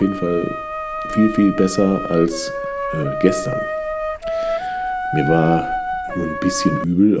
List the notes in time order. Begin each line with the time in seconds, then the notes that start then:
0.00 D#5
2.29 C#5
3.03 D#5
4.22 E5
4.58 F#5
6.09 C#5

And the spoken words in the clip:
jeden Fall viel, viel besser als äh, gestern. Mir war nur ein bisschen übel,